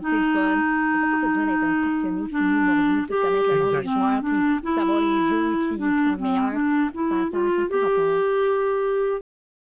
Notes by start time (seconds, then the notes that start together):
0.00 D#4
2.30 D4
3.08 G4
3.83 C4
4.21 D4
4.63 E4
5.78 D4
6.16 C4
6.51 D4
6.94 E4
7.31 F4
7.69 G4